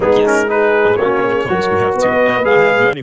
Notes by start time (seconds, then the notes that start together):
0.00 G#3 B3 D#4 G#4
0.25 C#4 A#4
0.48 D#4 G#4 B4
0.96 A#3 F#4 C#5
1.02 C#4
1.23 G#4
1.48 F#3 F#4 A#4
1.94 B3 B4
2.01 D#5
2.44 G#3 G#4 F5